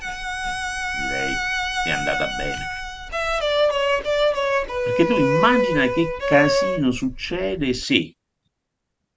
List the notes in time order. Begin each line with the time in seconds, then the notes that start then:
0.00 F#5
3.12 E5
3.40 D5
3.70 C#5
4.04 D5
4.34 C#5
4.68 B4
6.20 C#5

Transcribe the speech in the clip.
direi è andata bene. Perché tu immagina che casino succede se